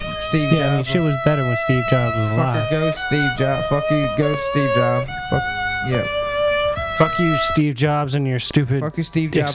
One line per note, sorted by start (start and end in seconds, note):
0.00 0.82 D#5
0.86 2.52 E5
2.52 2.95 D#5
2.96 3.36 F#5
3.36 4.21 D#5
4.21 5.05 C#5
5.07 5.92 F#5
5.92 6.75 D5
6.75 7.59 E5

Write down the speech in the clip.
Steve Yeah, I mean, Jobs. shit was better when Steve Jobs was alive. Fucker, alive. ghost Steve Jobs. Fuck you, ghost Steve Jobs. Fuck, yeah. Fuck you, Steve Jobs, and your stupid Fuck you, Steve Jobs.